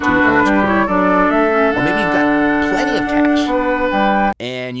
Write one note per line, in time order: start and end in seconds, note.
0.00 0.21 B3
0.00 0.65 D4
0.00 0.43 F#4
0.00 0.66 B4
0.22 0.43 A3
0.43 0.87 G3
0.43 0.86 G4
0.65 0.87 E4
0.65 0.88 C#5
0.86 1.29 F#3
0.86 1.50 D4
0.86 3.47 A4
0.86 1.30 D5
1.29 1.73 A3
1.29 1.71 E5
1.50 1.71 C#4
1.71 3.04 D3
1.71 4.32 D4
1.71 3.89 F#5
3.05 3.45 D4
3.45 3.89 B3
3.45 4.33 B4
3.90 4.33 G3
3.90 4.33 G5